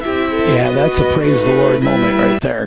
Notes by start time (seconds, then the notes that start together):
0.00 E4 G4 E5
0.07 C4
0.31 A4
0.61 B3 F#4 B4 D#5
1.19 A3 D#4 F#4 B4
1.79 G3 E4 B4 E5